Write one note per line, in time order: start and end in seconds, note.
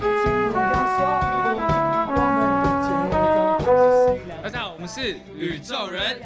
0.00 0.51 G#4
0.54 1.56 F#4
1.57 2.08 E4
2.08 3.10 C#4
3.11 3.62 D#4
3.65 4.16 B3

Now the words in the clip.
请不要说不，我们的节奏是西凉。大家好，我们是宇宙人。